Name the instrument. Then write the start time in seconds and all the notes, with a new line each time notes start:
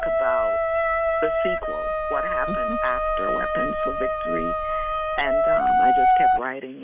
flute
0.00 E5
1.60 D#5
5.23 E5
5.58 F#5